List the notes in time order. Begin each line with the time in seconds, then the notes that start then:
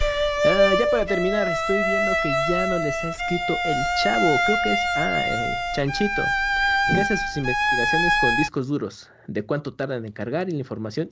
0.00 D5
1.07 E5
3.17 F5
5.87 G5
7.43 G#5